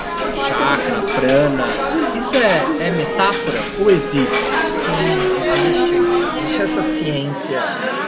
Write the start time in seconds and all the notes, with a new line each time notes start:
0.01 G#4
2.69 A#4
3.55 G#4
4.95 F#4
5.41 F4
6.28 D#4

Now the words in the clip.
Chakra, prana, isso é, é metáfora ou existe? Sim, existe. Existe essa ciência